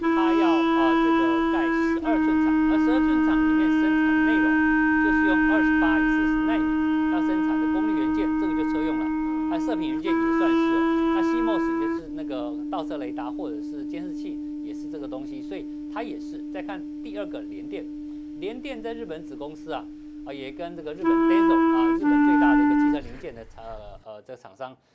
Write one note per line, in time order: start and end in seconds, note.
0.00 2.00 E4
2.00 10.00 D#4
10.04 12.00 E4
12.00 21.00 D4
21.01 21.99 E4
21.99 22.99 D4